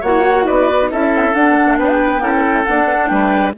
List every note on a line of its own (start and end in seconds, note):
0.00 0.46 A#3
0.00 0.90 F#4
0.00 0.44 C#5
0.00 0.46 F#5
0.46 0.91 B3
0.46 0.90 B4
0.46 0.90 D5
0.90 1.33 C#4
0.90 1.33 E4
0.90 1.78 A4
0.90 1.34 E5
1.33 2.20 D4
1.33 1.77 D4
1.33 1.78 F#5
1.78 2.20 B3
1.78 2.22 B4
1.78 2.65 G5
2.20 2.64 C#4
2.20 2.64 E4
2.20 3.10 A4
2.65 3.53 D4
2.65 3.10 D4
2.65 3.07 F#5
3.07 3.53 G3
3.07 3.53 B4
3.07 3.51 G5